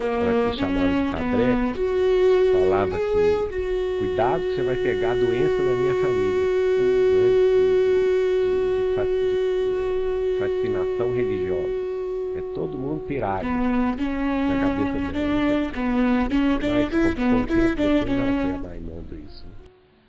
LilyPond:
\new Staff \with { instrumentName = "viola" } { \time 4/4 \tempo 4 = 103 ais4 cis'4 b4 fis'4~ | fis'4 gis'4 fis'2~ | fis'1~ | fis'1~ |
fis'1~ | fis'2. b4 | cis'2 d'4 b4 | cis'8 d'8 e'8 b8 e'8 d'8 cis'4 | }